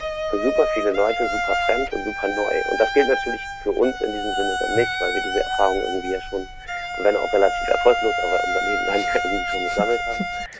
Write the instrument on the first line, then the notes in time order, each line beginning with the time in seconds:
violin
0.00 D#5
0.93 F5
1.90 G5
3.81 F#5
6.66 F5